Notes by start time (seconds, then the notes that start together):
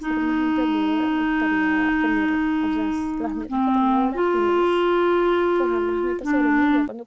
0.00 D#4
3.48 C4
4.14 F4
6.21 D4